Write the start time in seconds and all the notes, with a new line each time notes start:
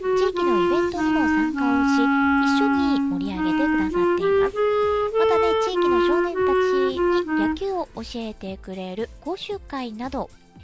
0.00 F#4
0.33 F4
0.93 D#4
1.52 C#4
3.33 D#4
3.90 F4
4.19 G4
4.53 G#4
5.11 A4
5.72 F4
6.31 F#4
6.94 F4
7.24 D#4